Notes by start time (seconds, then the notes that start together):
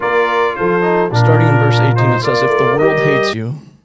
0.00 A#3 F4 A#4 D5
0.55 F3 A4 C5
0.81 D#4
1.11 A#2 D4 F4 A#4
1.95 D#4 C5
2.21 A#3 F4 A#4 D5
2.47 A3
2.78 G3 G4 D#5